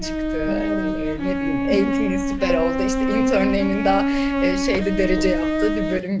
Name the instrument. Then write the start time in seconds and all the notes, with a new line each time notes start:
viola
0.00 D#4
1.18 C#4
2.39 C4
3.58 C#4
4.79 D#4